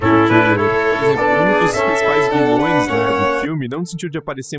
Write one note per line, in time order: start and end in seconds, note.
0.00 0.57 A2
0.00 0.28 C#4
0.00 0.59 E4
0.00 0.29 A4
0.28 0.56 D4
0.28 0.56 B4
0.56 1.15 A3
0.56 1.14 E4
0.56 1.45 A4
0.56 1.14 C#5
1.15 1.73 B3
1.15 1.74 D4
1.15 1.72 D5
1.46 1.74 G#4
1.72 2.30 C#4
1.72 2.02 C#4
1.72 2.59 A4
1.72 2.30 E5
2.02 2.30 E4
2.30 2.87 D4
2.30 2.86 D4
2.30 3.45 F#5
2.59 2.88 B4
2.86 3.45 A#3
2.86 3.44 C#4
2.86 3.45 C#5